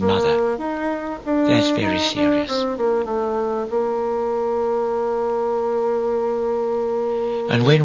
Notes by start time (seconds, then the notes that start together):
0.00 A#3
0.58 D#4
1.25 D4
1.81 D#4
2.15 D4
2.47 C4
2.77 A#3
3.04 A3
3.70 A#3